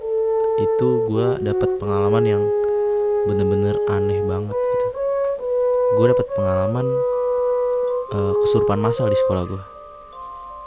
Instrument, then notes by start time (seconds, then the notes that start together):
horn
0.00 A4
1.13 G4
1.35 F#4
1.80 G#4
4.49 B4
4.93 C#5
5.38 B4
6.27 C#5
6.73 B4
8.09 G#4
8.74 A#4
8.96 C5